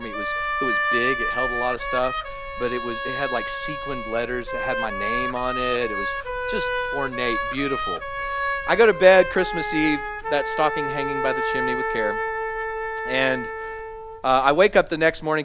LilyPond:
\new Staff \with { instrumentName = "oboe" } { \time 4/4 \tempo 4 = 135 d''1 | cis''8 dis''8 cis''2.~ | cis''2 c''4 cis''4 | dis''4 cis''4 b'2 |
cis''4 dis''4 cis''2 | c''4 gis'2 a'4~ | a'1~ | a'1 | }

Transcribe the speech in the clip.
me. It was, it was big, it held a lot of stuff, but it, was, it had like sequined letters that had my name on it. It was just ornate, beautiful. I go to bed Christmas Eve, that stocking hanging by the chimney with care. And uh, I wake up the next morning